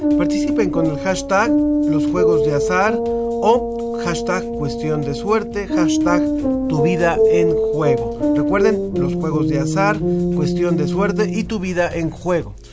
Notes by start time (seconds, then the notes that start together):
0.00 D4
0.73 C#4
1.44 D4
2.15 A3
2.85 A#3
5.69 D#4
6.06 D4
6.42 C4
6.76 A#3
7.14 A3
7.82 A#3
8.19 D4
8.56 G3
8.93 F3
9.28 D#3
9.99 F3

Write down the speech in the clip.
Participen con el hashtag los juegos de azar o hashtag cuestión de suerte, hashtag tu vida en juego. Recuerden, los juegos de azar, cuestión de suerte y tu vida en juego.